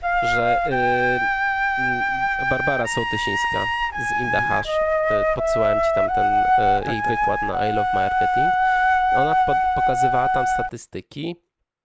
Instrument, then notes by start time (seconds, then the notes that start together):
flute
0.02 F5
0.70 G5
2.83 A#5
3.91 G#5
4.64 D#5
5.36 E5
6.07 F#5
6.80 G#5
7.50 F#5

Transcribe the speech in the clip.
że y, Barbara Sołtysińska z Indahash, mhm. y, podsyłałem ci tam ten tak, jej tak, wykład tak. na I Love Marketing, ona pokazywała tam statystyki